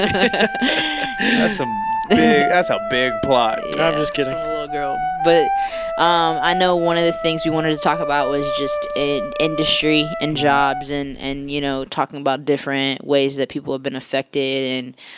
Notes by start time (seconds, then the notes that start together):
0.00 G5
1.55 A5
2.08 F5
2.57 E5
3.61 D5
4.14 E5
4.66 F#5
5.17 G5
5.69 E5
6.20 F#5
6.75 E5
7.75 D5
9.81 E5
10.35 F#5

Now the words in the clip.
That's some big. That's a big plot. I'm just kidding. From a little girl, but um, I know one of the things we wanted to talk about was just in industry and Mm-hmm. jobs, and and you know talking about different ways that people have been affected, and